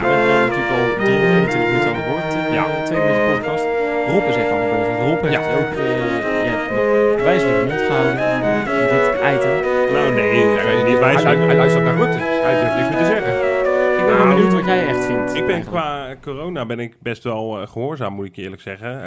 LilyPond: <<
  \new Staff \with { instrumentName = "trumpet" } { \time 4/4 \tempo 4 = 123 f''4 d''4 dis''4 f''4 | g''2 dis''4 f''4~ | f''2~ f''8. fis''4 dis''16~ | dis''2~ dis''8. e''4 fis''16~ |
fis''8. gis''8 fis''8 e''4 fis''8 e''8 dis''16~ | dis''2~ dis''8. e''4~ e''16~ | e''8 fis''8 gis''2 fis''8 e''8 | d''4 cis''4 b'2 | }
  \new Staff \with { instrumentName = "horn" } { \time 4/4 c''4 ais'2.~ | ais'2 c''4 ais'4~ | ais'1~ | ais'8. gis'8 ais'8 c''4 cis''8 c''8 ais'16~ |
ais'8. dis''4 cis''2 b'16~ | b'1~ | b'4 e''4. dis''8 cis''4~ | cis''8 b'4 ais'8 fis'2 | }
  \new Staff \with { instrumentName = "horn" } { \time 4/4 f'2 g'4 f'4 | dis'2.~ dis'8. d'16~ | d'2~ d'8. dis'4 fis'16~ | fis'16 f'8 dis'4 gis'2 fis'16~ |
fis'16 e'8 dis'4 gis'4 fis'4~ fis'16~ | fis'8. gis'4 a'8 fis'8 gis'4~ gis'16~ | gis'8 a'8 b'4 e'4 fis'4~ | fis'4.~ fis'16 e'16 d'2 | }
  \new Staff \with { instrumentName = "cello" } { \time 4/4 a4 ais4 g8 f8 dis8 d8 | dis2 gis4 ais4~ | ais2~ ais8. dis4 dis'16~ | dis'16 cis'8 c'8 ais8 gis4 cis'4 dis'16~ |
dis'16 cis'8 c'8 gis8 cis'8 b8 ais4 b16~ | b16 a8 gis4 b4 e4~ e16~ | e4 e'8 dis'8 cis'8 b8 ais4 | b4 fis4 b,2 | }
>>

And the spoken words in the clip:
je bent nu natuurlijk al 321 minuten aan het woord in Ja. eh, twee minuten podcast. Rob is even aan de beurt. Want Rob heeft Ja. ook... eh jij hebt nog wijselijk je mond gehouden in, de, in dit item. Nou nee, niet hij, wijselijk. hij luistert naar Rutte. Hij durft niks meer te zeggen. Ik ben Nou, wel benieuwd wat jij echt vindt. Ik ben eigenlijk. qua corona ben ik best wel eh, gehoorzaam, moet ik je eerlijk zeggen.